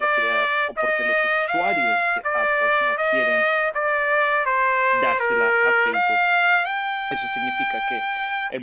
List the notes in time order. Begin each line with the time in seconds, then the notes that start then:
0.00 D5
0.76 D#5
1.47 F5
2.24 D5
2.97 D#5
3.74 D5
4.45 C5
5.19 A#4
5.93 F5
6.65 G5